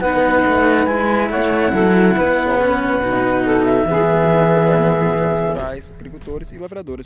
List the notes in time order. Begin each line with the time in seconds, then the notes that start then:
0.00 B3 D#4 B4 F#5
0.45 A3
0.85 G#3 E4 G#5
1.29 A3 C#5 F#5
1.71 F#3 A4
2.16 B3 B4
2.59 C#4
2.98 B2 D#4
3.43 A4
3.64 E5
3.84 E3 B3 G#4